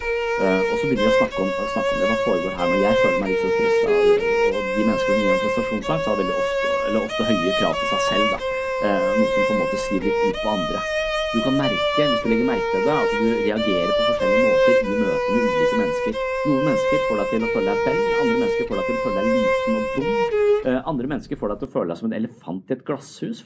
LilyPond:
\new Staff \with { instrumentName = "violin" } { \time 4/4 \tempo 4 = 93 ais'4. c''8 cis''2 | c''4 ais'4 gis'8 ais'8 c''4~ | c''4 cis''2 dis''4 | cis''4 c''2~ c''8 ais'8 |
dis''2 d''4 ais'4~ | ais'4 d''4 c''4 b'4~ | b'4 c''2 ais'4~ | ais'4 c''2 ais'8 gis'8 | }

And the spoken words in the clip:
Uh, og så begynner vi å snakke om, snakke om, det. Hva foregår her når jeg føler meg litt sånn stressa? Og de menneskene som gir meg prestasjonsangst, har veldig ofte, ofte, høye krav til seg selv. Uh, noe som på en måte siver litt ut på andre. Du kan merke, hvis du legger merke til det, at du reagerer på forskjellige måter i møte med ulike mennesker. Noen mennesker får deg til å føle deg vel, andre mennesker får deg til å føle deg liten og dum. Uh, andre mennesker får deg til å føle deg som en elefant i et glasshus,